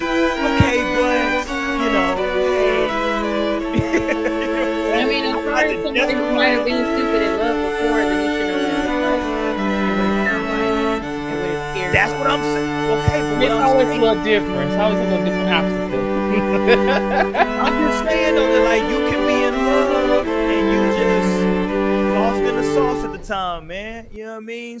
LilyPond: <<
  \new Staff \with { instrumentName = "violin" } { \time 4/4 \tempo 4 = 83 g''4 fis''8 g''8 fis''8 e''8 d''4 | e''8 d''8 cis''2.~ | cis''16 d''4 e''4 fis''4.~ fis''16~ | fis''4~ fis''16 e''2 fis''8.~ |
fis''1 | d''2 b'2 | e''4 c''4 d''4 e''8 d''8 | c''2 b'4 a'4 | }
  \new Staff \with { instrumentName = "violin" } { \time 4/4 b'8 ais'8 b'4 cis''4 b'4~ | b'4 a'2.~ | a'8. gis'8 a'2~ a'8.~ | a'16 b'2 a'4.~ a'16~ |
a'1~ | a'2 g'2 | b'4 a'4. g'4. | a'2 g'2 | }
  \new Staff \with { instrumentName = "viola" } { \time 4/4 e'8 cis'8 d'4 cis'4 fis'4 | e'1~ | e'16 d'4 e'4 d'4.~ d'16~ | d'2~ d'16 cis'4 d'8.~ |
d'1~ | d'1 | b4 e'4 d'4 c'8 d'8 | e'4 d'2. | }
  \new Staff \with { instrumentName = "cello" } { \time 4/4 e'4 b4 ais4 b8 a8 | gis4 a2.~ | a16 b4 cis'4 d'4. cis'16~ | cis'16 b8 a8 g4 a4 d8.~ |
d1 | fis2 g2 | gis4 a4 b4 c'8 b8 | a8 g8 fis4 g4 d4 | }
>>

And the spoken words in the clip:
okay, but you know, hey. you know what I'm I mean, as I far as to somebody who might have been stupid in love before, then you should know what it looked like and what it sounded like and what it appears That's like. what I'm saying. Okay, but what It's I'm always saying, a little different. It's always a little different obstacle. I'm just saying though that like you can be in love and you just lost in the sauce at the time, man. You know what I mean?